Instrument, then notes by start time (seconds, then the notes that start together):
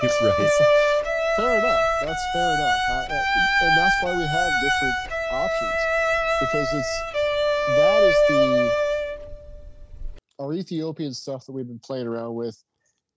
violin
0.00 D5
1.04 E5
2.07 F#5
3.09 G5
4.05 F#5
5.10 E5
7.13 D5